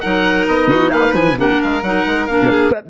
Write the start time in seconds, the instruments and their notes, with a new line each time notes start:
0.00 bassoon F#3, clarinet D#4, violin A#4, oboe F#5
0.47 bassoon B3, oboe D#5
0.68 violin F#4
0.91 bassoon A#3, violin B4, oboe F5
1.12 bassoon F3, oboe G#5
1.36 bassoon A#3, clarinet D4, violin A#4, oboe F#5
1.62 bassoon G#3, oboe F5
1.82 bassoon F#3, clarinet D#4, oboe F#5
2.05 bassoon G#3
2.26 bassoon A#3, clarinet D4, oboe F5
2.50 violin G#4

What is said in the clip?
Mais hélas, à nouveau, le peuple